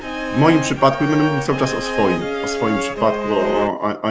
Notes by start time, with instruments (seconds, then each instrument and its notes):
0.00 cello C4, viola D#4, violin D#5 G#5
0.74 cello A#3, viola A#4, violin C#5 G5
1.47 cello C4, viola G#4, violin D#5 G#5
2.20 cello C#4, violin F5
2.60 violin C#5
2.95 cello G#3, violin C5 D#5
3.32 viola F#4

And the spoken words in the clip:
w moim przypadku, i będę mówił cały czas o swoim, o swoim przypadku, o, a